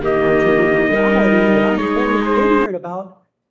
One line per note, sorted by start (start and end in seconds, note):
0.00 0.88 D#3
0.00 0.91 A#3
0.00 0.89 G4
0.00 1.77 D#5
0.89 1.77 G3
0.89 2.66 D#4
0.89 1.79 A#4
1.77 2.66 G#3
1.77 2.66 G#4
1.77 2.21 C#5
2.25 2.66 C5